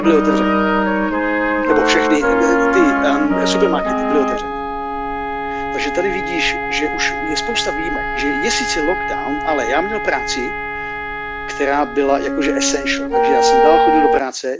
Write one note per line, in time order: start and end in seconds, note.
0.00 1.09 G3
0.00 2.18 D#4
0.00 1.11 A#4
0.00 0.84 D#5
0.84 1.11 C#5
1.09 1.64 G#3
1.09 1.66 G#4
1.09 2.20 C5
1.65 2.20 A3
1.65 2.20 F#4
2.18 2.75 A#3
2.18 3.82 C#4
2.18 3.28 F4
2.18 3.28 C#5
2.75 3.28 G#3
3.28 3.83 F#3
3.28 3.82 A#4
3.28 4.36 D#5
3.83 4.37 G#3
3.83 4.36 C4
3.83 13.09 G#4
4.36 12.01 C#3
4.36 14.17 C#4
4.36 13.09 F5
12.04 13.10 C#4
13.09 14.19 A#3
13.09 14.18 A#4
13.09 14.19 G5